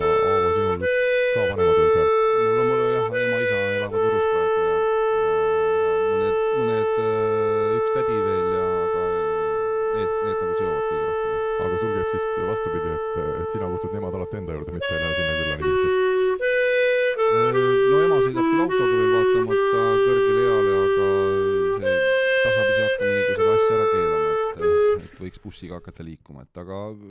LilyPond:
\new Staff \with { instrumentName = "clarinet" } { \time 4/4 \tempo 4 = 77 a'4 b'4 a'2 | b'4 a'2.~ | a'1~ | a'1~ |
a'2. cis''4 | fis'4 b'4 a'8 g'4 e'8 | fis'4 g'2. | c''4. b'8 a'4. gis'8 | }